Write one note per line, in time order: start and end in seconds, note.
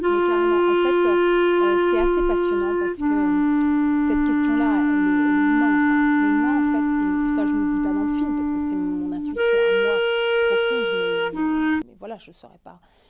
0.00 2.95 F4
2.97 9.35 D4
9.35 11.32 A#4
11.32 11.82 D#4